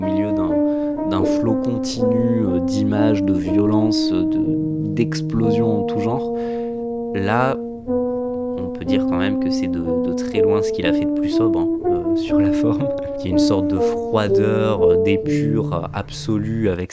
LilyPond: \new Staff \with { instrumentName = "tuba" } { \time 4/4 \tempo 4 = 122 dis'4 d'4 dis'8 d'8 c'4 | b4 c'4 d'4 dis'4~ | dis'4 dis2 ais4~ | ais1 |
b2 c'2 | b4 a4 d'4 e'4 | f'8 e'8 d'4 cis'4 d'4 | ais4 g4 a4 d4 | }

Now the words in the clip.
milieu d'un flot continu euh, d'images, de violences, de- d'explosions en tout genre. Là, on peut dire quand même que c'est de, de très loin ce qu'il a fait de plus sobre hein, euh, sur la forme. Il y a une sorte de froideur, euh, d'épure euh, absolue avec